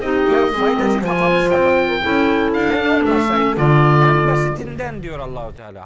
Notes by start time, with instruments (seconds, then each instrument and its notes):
0.00 double bass C4, clarinet D#4, horn G4, oboe D#5
0.27 double bass A#3
0.51 double bass G#3, clarinet C4, horn G#4
0.75 double bass G3, horn A#4
1.01 double bass F3, clarinet F4, horn C5, oboe G#5
1.49 double bass C4, oboe G5
1.88 horn A#4
2.01 double bass C#4, clarinet E4, horn A4
2.53 double bass D4, oboe F5
2.77 clarinet D4
3.05 double bass A3, oboe E5
3.30 clarinet C#4
3.56 double bass D3, clarinet F4, oboe D5